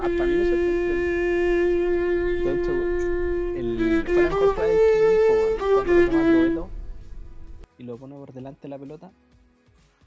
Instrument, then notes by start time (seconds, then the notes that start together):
viola
0.00 F4
3.77 E4
4.06 F4
4.30 G4
4.56 A4
5.59 G4
5.85 F4
6.10 E4